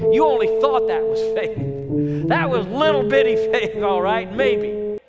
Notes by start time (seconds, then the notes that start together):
0.00 A3
1.57 C#3
1.89 D3
2.20 E3
2.52 F#3
2.82 G#3
3.11 A3
3.74 G#3
4.04 F#3
4.38 G#3